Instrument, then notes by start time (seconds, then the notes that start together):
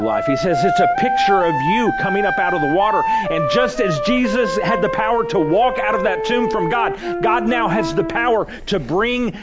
flute
0.00 E5
0.48 F5
0.94 G5
1.40 A5
1.85 G5
2.78 A5
3.24 D5
3.74 D#5
3.96 D5
4.22 C5
5.12 A#4
5.60 C5
6.06 A4
6.73 G4
7.01 F4
7.47 E4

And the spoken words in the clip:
life. He says it's a picture of you coming up out of the water. And just as Jesus had the power to walk out of that tomb from God, God now has the power to bring